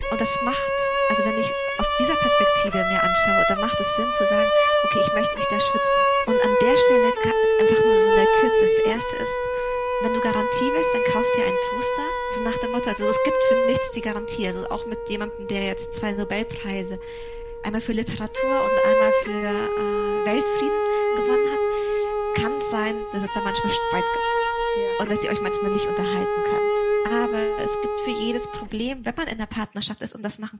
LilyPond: \new Staff \with { instrumentName = "violin" } { \time 4/4 \tempo 4 = 67 cis''2 d''4 e''4 | d''2 cis''4 b'4 | a'2 b'2~ | b'2~ b'8 c''4 ais'8~ |
ais'1~ | ais'8 c''4 gis'2~ gis'8~ | gis'2 ais'2 | gis'1 | }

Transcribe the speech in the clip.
Und das macht, also wenn ich aus dieser Perspektive mir anschaue, dann macht es Sinn zu sagen, okay, ich möchte mich da schützen. Und an der Stelle einfach nur so in der Kürze. Das erste ist, wenn du Garantie willst, dann kauf dir einen Toaster. So nach dem Motto, also es gibt für nichts die Garantie. Also auch mit jemandem, der jetzt zwei Nobelpreise, einmal für Literatur und einmal für äh, Weltfrieden mhm. gewonnen hat, kann es sein, dass es da manchmal Streit gibt. Ja. Und dass ihr euch manchmal nicht unterhalten könnt. Aber es gibt für jedes Problem, wenn man in der Partnerschaft ist, und das machen